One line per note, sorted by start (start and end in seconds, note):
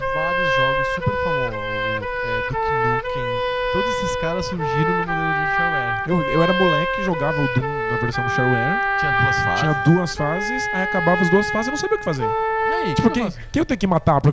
0.00 1.00 C5
1.00 1.51 B4
1.51 2.01 C5
2.01 2.51 B4
2.52 3.03 A4
3.03 4.55 B4
4.58 5.07 A4
5.07 6.08 G4
6.09 7.10 C5
7.11 7.61 B4
7.61 8.12 A4
8.12 10.16 G4
10.16 12.19 G#4
12.19 13.21 A4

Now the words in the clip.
vários jogos super famosos. É, Duke Nukem. Todos esses caras surgiram no modelo de shareware. Eu, eu era moleque, jogava o Doom na versão shareware. Tinha duas fases. Tinha duas fases, aí acabava as duas fases e não sabia o que fazer. E aí, Tipo, que quem, quem eu tenho que matar pra